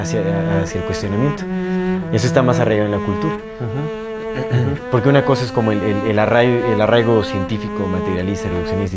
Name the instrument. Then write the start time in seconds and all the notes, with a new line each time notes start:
cello
0.00 E3
0.69 A3
1.05 G#3
1.38 F#3
2.01 E3
2.74 G#3
3.39 A3
4.78 B3
5.45 C4
6.15 B3
6.82 C4
7.51 G#3
8.20 A3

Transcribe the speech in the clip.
hacia, hacia el cuestionamiento. Y eso está más arraigado en la cultura. Porque una cosa es como el, el, el, arraigo, el arraigo científico, materialista, reduccionista